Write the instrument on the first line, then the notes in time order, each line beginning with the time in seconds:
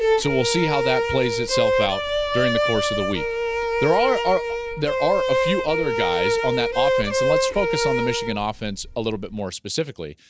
violin
0.00 A4
0.22 A#4
1.48 C5
1.88 D5
3.14 A#4
4.85 C5
5.67 A#4
6.72 C5
7.04 D5
7.10 C5
7.54 A#4